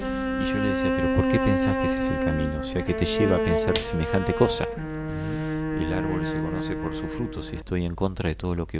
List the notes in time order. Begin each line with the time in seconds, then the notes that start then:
0.00 C4
2.86 A3
3.81 A#3
4.76 D#3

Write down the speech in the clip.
Y yo le decía, pero ¿por qué pensás que ese es el camino? O sea, que te lleva a pensar semejante cosa. El árbol se conoce por sus frutos y estoy en contra de todo lo que